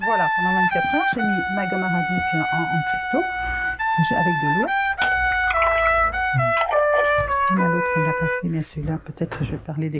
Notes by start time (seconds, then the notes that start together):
0.00 A5
0.70 G5
1.18 F#5
3.78 A5
4.67 G5
4.97 F#5
5.53 E5
6.12 F#5
6.38 E5
6.70 D5
7.27 C#5
7.57 B4